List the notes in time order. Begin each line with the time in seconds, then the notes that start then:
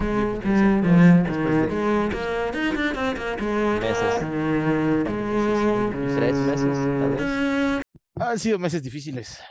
0.00 G#3
0.44 G3
0.82 F3
1.28 D#3
1.69 G#3
2.12 A#3
2.53 D#4
2.75 D4
2.94 C4
3.16 A#3
3.39 G#3
3.82 A#3
4.20 D#3
5.07 G#3
5.92 C#3
7.18 C#4